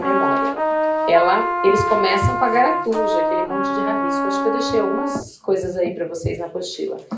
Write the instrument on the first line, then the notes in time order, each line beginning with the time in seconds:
trombone
0.02 C#4
0.56 D#4
1.13 F4
2.93 D#4
3.48 C#4